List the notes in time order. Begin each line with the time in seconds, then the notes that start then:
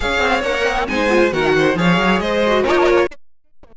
0.00 C#4 G#4 C#5 F5
0.20 C4
0.43 A#3 A#4 F#5
0.87 G#3 D#4 C5 G#5
1.09 F4
1.31 D#3 F#4 A#4 F#5
1.56 C5
1.75 F3 G#4 C#5 F5
1.97 F#3
2.19 G#3 C5 D#5
2.47 F#4
2.62 A#3 F4 A#4 C#5